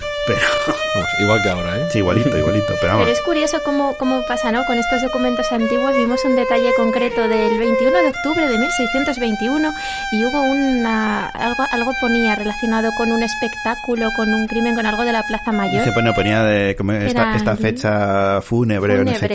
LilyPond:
\new Staff \with { instrumentName = "violin" } { \time 4/4 \tempo 4 = 116 d''4. dis''8 f''4 d''4~ | d''2.~ d''8. dis''16~ | dis''8. f''4 dis''4 cis''4 c''16~ | c''4.~ c''16 ais'4 c''4 f''16~ |
f''4.~ f''16 g''2~ g''16~ | g''2 gis''4 g''4 | gis''2. g''4 | gis''2 f''2 | }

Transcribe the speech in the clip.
Pero, Vamos, igual que ahora, ¿eh? sí, igualito, igualito, pero vamos. Pero es curioso cómo, cómo pasa, ¿no? Con estos documentos antiguos vimos un detalle concreto del 21 de octubre de 1621 y hubo una, algo, algo ponía relacionado con un espectáculo, con un crimen, con algo de la Plaza Mayor. Se pone, ponía de como esta, esta fecha fúnebre, o no sé fúnebre.